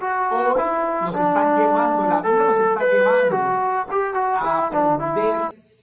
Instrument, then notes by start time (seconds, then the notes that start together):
trombone
0.00 F#4
0.57 E4
1.13 D4
2.23 A4
2.79 B4
3.31 F#4
3.91 G4
4.14 F#4
4.44 E4
4.72 D4
4.99 E4